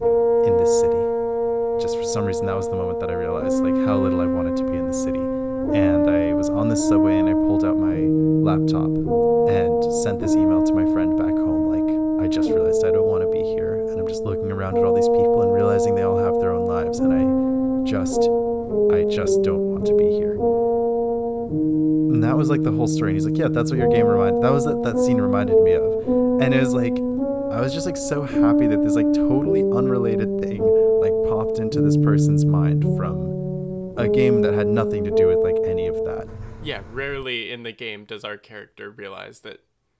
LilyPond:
\new Staff \with { instrumentName = "tuba" } { \time 4/4 \tempo 4 = 53 ais2. c'4~ | c'4 d'4 dis'4 dis4 | ais4 dis'2 a4~ | a4 ais2 c'4 |
ais8 gis8 g8 gis8 ais4 dis4~ | dis4 ais4 b8 a8 b4 | cis'4 d'4 g4 a4 | d4 fis4 gis4 a4 | }